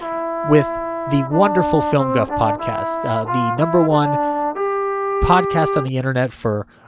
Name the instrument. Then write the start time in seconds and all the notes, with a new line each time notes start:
trombone
0.00 E4
1.30 D4
1.95 C4
2.29 D4
2.58 E4
3.27 F4
3.58 E4
3.91 D4
4.55 G4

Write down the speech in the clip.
with the wonderful Film Guff podcast, uh, the number one podcast on the internet for